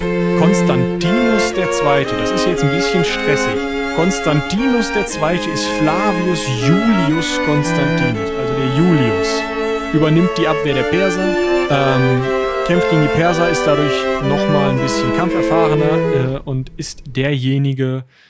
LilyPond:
<<
  \new Staff \with { instrumentName = "violin" } { \time 4/4 \tempo 4 = 118 c''2 f''4 cis''4 | dis''4 f''4 fis''4 f''4~ | f''4 g''4 gis''2~ | gis''4 e''4 fis''4 g''4 |
e''1~ | e''4 f''8 g''8 a''4 g''4 | e''4 f''4 g''4 e''4 | d''4 e''4 c''4 b'4 | }
  \new Staff \with { instrumentName = "violin" } { \time 4/4 a'2 c''4 ais'4 | gis'1~ | gis'4 ais'4 c''2~ | c''4 gis'8 ais'8 b'2 |
a'1 | cis''4 d''2. | c''2 d''4. c''8 | b'2~ b'8 a'4 gis'8 | }
  \new Staff \with { instrumentName = "viola" } { \time 4/4 f'1 | dis'4 cis'4 gis4 cis'4~ | cis'2 dis'2~ | dis'4 cis'4 d'2 |
cis'1 | a'2 f'4 g'4~ | g'4 a'4 g'2~ | g'4 e'2. | }
  \new Staff \with { instrumentName = "cello" } { \time 4/4 f2 a4 ais4 | c'4 cis'4 c'4 cis'4~ | cis'4 ais4 gis2~ | gis4 cis'4 b4 e4 |
a1~ | a4 d'4. c'8 b4 | c'8 ais8 a4 b4 c'4 | g4 gis4 a4 e4 | }
>>